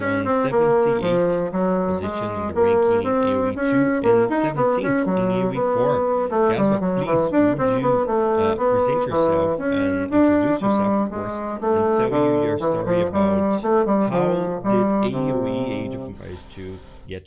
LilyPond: \new Staff \with { instrumentName = "bassoon" } { \time 4/4 \tempo 4 = 119 cis'8 c'8 ais4 f4 fis4 | gis4 ais4 c'4 cis'4 | ais8 dis'8 b8 cis'8 fis4 b4~ | b8 a8 g8 fis8 e8 d'8 c'8 b8 |
a4 b4 e4 cis'4 | d'4 g4 gis4 a4 | d4 e8 f8 g4 a8 g8 | f4 g4 c2 | }